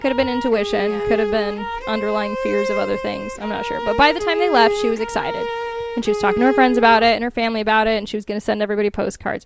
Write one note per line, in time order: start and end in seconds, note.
0.00 0.52 A#4
0.53 1.57 G#4
1.57 1.81 A#4
1.81 3.37 C5
3.41 4.18 A#4
4.18 4.96 G#4
4.97 6.02 A#4
6.05 7.09 G#4